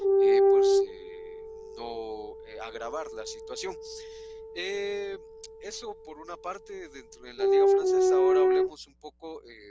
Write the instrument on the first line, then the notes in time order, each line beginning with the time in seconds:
horn
0.00 G4
0.86 A4
7.38 G4
7.81 F#4